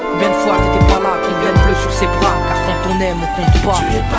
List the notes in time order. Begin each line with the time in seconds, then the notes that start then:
0.00 D4 F4 A4 F5
0.98 E4 G4 C5 G5
1.94 F4 A5
2.42 E4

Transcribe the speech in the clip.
Combien de fois t'étais pas là? Combien de bleus sur ses bras? Car quand on aime, on compte pas.